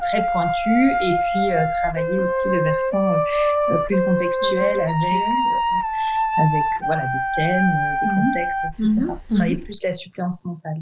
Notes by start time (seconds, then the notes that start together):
0.00 F5
1.94 C5
2.91 D5
3.91 C5
4.87 A#5
5.82 A5
6.80 G5